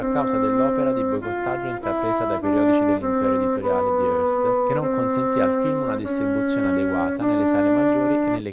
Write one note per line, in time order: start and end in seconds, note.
0.00 1.20 C4
1.20 1.80 F4
1.82 2.41 E4
2.41 3.01 D4
3.01 3.61 C4
3.62 4.80 B3
4.80 6.00 C4
6.03 7.19 C#4
7.19 8.39 D4